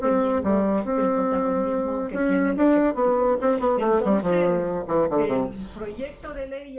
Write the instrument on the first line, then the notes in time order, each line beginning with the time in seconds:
bassoon
0.00 C4
0.43 G3
0.84 C4
2.12 C#4
2.56 D4
2.94 B3
3.41 C4
3.59 B3
3.79 A3
4.04 G3
4.22 F3
4.87 E3
5.09 D3
5.27 C3